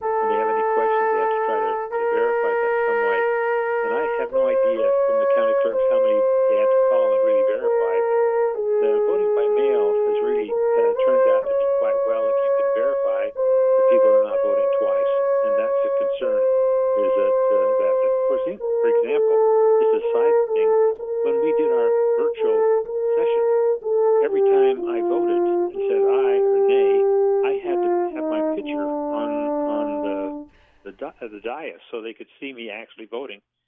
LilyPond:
\new Staff \with { instrumentName = "horn" } { \time 4/4 \tempo 4 = 63 a'2 ais'2~ | ais'8 c''8 cis''4 c''2 | ais'4 gis'2 ais'8 c''8 | cis''2 c''4 cis''4~ |
cis''4 c''2~ c''8 ais'8 | a'4 ais'8 a'8 ais'4. a'8 | ais'4 a'8 g'8 f'4 g'4~ | g'4 f'8 dis'8 d'2 | }